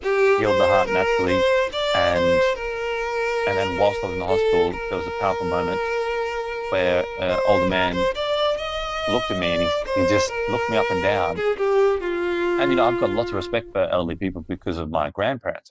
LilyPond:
\new Staff \with { instrumentName = "violin" } { \time 4/4 \tempo 4 = 140 g'4 c''4 ais'4 c''4 | d''4 c''4 ais'2~ | ais'2 a'4 ais'4~ | ais'1~ |
ais'4 c''4 ais'8 c''8 d''4 | dis''2 d''4 c''4 | ais'2~ ais'8 gis'8 g'4 | f'1 | }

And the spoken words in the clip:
healed the heart naturally and and then whilst I was in the hospital, there was a powerful moment where an older man looked at me and he, he just looked me up and down. And, you know, I've got lots of respect for elderly people because of my grandparents.